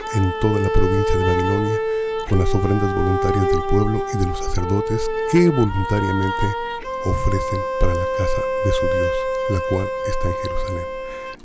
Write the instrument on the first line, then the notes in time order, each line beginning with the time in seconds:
violin
0.00 A4
2.30 G4
4.55 A4
5.68 A#4
6.83 C5